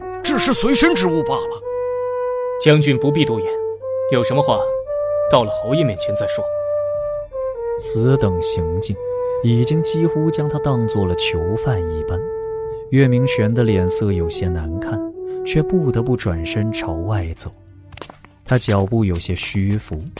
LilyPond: \new Staff \with { instrumentName = "horn" } { \time 4/4 \tempo 4 = 111 fis'8 f'8 ais'2 b'4~ | b'4 a'2 c''4~ | c''4 d''4 dis''4 d''4~ | d''4. c''8 ais'8 a'4.~ |
a'8 b'4 a'2~ a'8~ | a'1 | b'4 a'4 gis'8 fis'8 e'4 | fis'2 e'2 | }